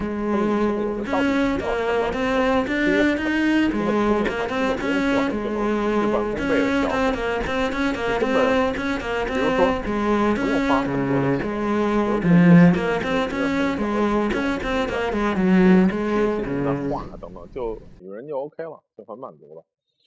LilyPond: \new Staff \with { instrumentName = "cello" } { \time 4/4 \tempo 4 = 113 gis2 cis'4 ais4 | c'4 d'4 dis'4 gis4 | ais8 c'8 cis'4 gis2 | cis'4 c'8 ais8 c'8 cis'8 ais8 c'8~ |
c'8 cis'8 ais8 c'4 gis4 cis'8~ | cis'8 cis4 gis4. f4 | ais8 c'8 cis'4 gis4 cis'8 c'8 | ais8 gis8 fis4 gis4 cis4 | }